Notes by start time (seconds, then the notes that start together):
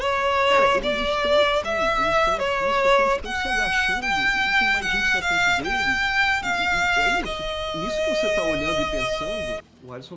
0.00 C#5
0.83 D5
1.64 E5
2.39 C#5
3.25 F#5
4.01 G5
4.81 F#5
5.21 F5
5.64 G5
6.42 F5
7.24 D#5